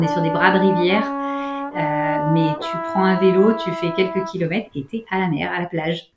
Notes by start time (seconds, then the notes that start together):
0.00 D4
0.87 C#4
1.73 D4
2.61 E4